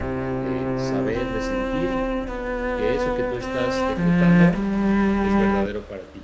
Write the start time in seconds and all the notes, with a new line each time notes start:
0.00 C3
1.14 C4
2.27 B3
3.41 C4
3.96 F3
4.53 G3